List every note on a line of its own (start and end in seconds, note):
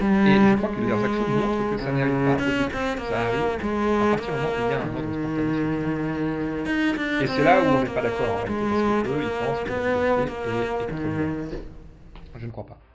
0.00 0.57 G3
0.57 1.79 G#3
1.80 2.38 C#3
2.38 2.69 C#4
2.73 2.98 C4
2.98 3.58 A#3
3.61 4.18 G#3
4.18 4.79 A#3
4.83 6.65 D#3
6.65 6.96 D#4
6.96 7.26 D4
7.26 7.86 C4
7.86 8.47 A#3
8.47 9.05 G#3
9.05 9.66 A#3
9.68 10.27 B3
10.27 10.88 A#3
10.90 11.51 D#3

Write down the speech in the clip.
Et je crois que leurs actions montrent que ça n'arrive pas au début. Ça arrive à partir du moment où il y a un ordre spontané suffisant. Et c'est là où on n'est pas d'accord en réalité, parce que eux, ils pensent que la liberté est, première. Je ne crois pas.